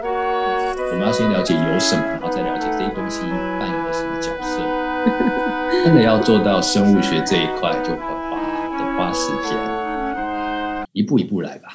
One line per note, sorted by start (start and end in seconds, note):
0.00 0.72 A#3
0.00 1.47 F#4
0.00 0.75 C#5
0.00 0.74 F#5
0.75 1.47 B3
0.75 1.45 B4
0.75 1.47 D#5
1.45 2.19 C#4
1.45 2.20 E4
1.45 2.17 G#4
1.45 2.19 E5
2.19 2.55 B3
2.19 2.93 D#4
2.19 8.70 B4
2.19 2.92 F#5
2.58 2.92 A3
2.92 3.28 G#3
2.92 4.37 E4
2.92 4.36 G#5
3.28 3.65 F#3
3.65 4.37 E3
4.36 6.90 B3
4.36 6.88 D#4
4.36 7.97 F#5
6.88 7.25 C#4
6.88 7.25 E4
7.25 7.61 D#4
7.25 7.64 F#4
7.62 7.96 B3
7.62 7.97 D#4
7.96 8.32 E4
7.96 9.78 E4
7.96 9.41 G#5
8.34 8.71 D#4
8.71 9.07 C#4
8.71 10.15 C#5
9.08 9.42 B3
9.41 10.14 A3
9.41 10.85 F#5
9.80 9.96 D#4
9.96 10.13 C#4
10.13 10.85 G#3
10.13 10.85 D#4
10.13 10.85 C5